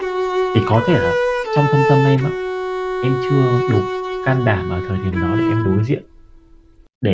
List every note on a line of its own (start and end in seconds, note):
0.00 0.73 F#4
0.74 1.45 B4
1.45 2.18 A4
2.20 5.12 F#4
5.14 5.87 E4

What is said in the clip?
Thì có thể là trong thâm tâm em á, em chưa đủ can đảm ở thời điểm đó để em đối diện, để